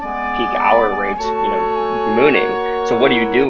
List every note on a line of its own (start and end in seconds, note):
0.00 1.18 G#3
0.00 1.16 B3
0.00 1.15 D5
0.00 0.59 G#5
0.59 0.88 B5
0.90 1.17 G#5
1.16 2.33 A3
1.16 2.91 F#4
1.16 3.46 C#5
1.16 1.74 A5
1.74 2.32 G#5
2.32 3.46 A#3
2.32 3.46 F#5
2.91 3.46 E4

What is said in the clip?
peak hour rates, you know, mooning. So what do you do?